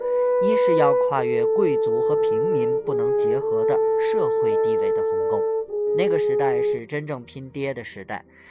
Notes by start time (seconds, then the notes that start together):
0.00 B4
1.15 A4
2.84 G#4
3.40 A4
5.69 G#4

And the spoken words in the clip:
一是要跨越贵族和平民不能结合的社会地位的鸿沟。那个时代是真正拼爹的时代。